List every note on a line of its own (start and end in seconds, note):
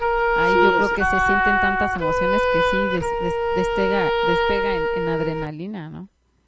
0.00 0.98 A#4
0.98 1.98 F#4
2.00 3.00 B4
3.00 5.47 A#4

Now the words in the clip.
ahí yo creo que se sienten tantas emociones que sí despega en adrenalina, ¿no?